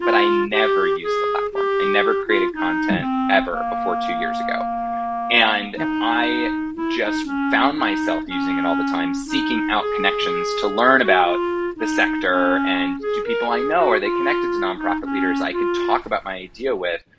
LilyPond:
\new Staff \with { instrumentName = "clarinet" } { \time 4/4 \tempo 4 = 120 f'4 g'4 gis'4 g'4~ | g'8 f'8 dis'4 c'4 ais4~ | ais2.~ ais8 dis'8~ | dis'4. e'8 dis'8 cis'4 dis'8~ |
dis'8 cis'2 dis'4 gis'8~ | gis'2 fis'8 f'4 dis'8~ | dis'8 cis'4. gis'8 ais'8 gis'8 fis'8 | f'4. dis'8 cis'4 f'4 | }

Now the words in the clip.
But I never used the platform. I never created content ever before two years ago, and yep. I just found myself using it all the time, seeking out connections to learn about the sector and do people I know are they connected to nonprofit leaders I could talk about my idea with.